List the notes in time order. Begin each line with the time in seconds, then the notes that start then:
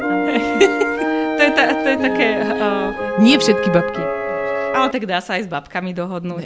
0.00 D4 F4 A#4 F5
0.96 D#4 G5
1.96 C4 G#4 G#5
2.95 G#3 G#4 C5
3.93 C#4 C#5 E5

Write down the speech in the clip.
Áno. to, je ta, to je také... Uh, Nie áno. všetky babky. Ale tak dá sa aj s babkami dohodnúť.